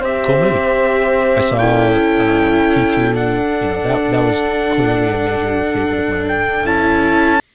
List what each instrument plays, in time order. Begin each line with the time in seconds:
0.00 cello C4, viola G4, horn C5, trumpet E5
1.58 cello C#4, viola E4, horn A4, trumpet G5
3.13 viola D4, cello D4, trumpet F#5
6.28 trumpet G5
6.64 cello C#4, viola E4, trumpet A5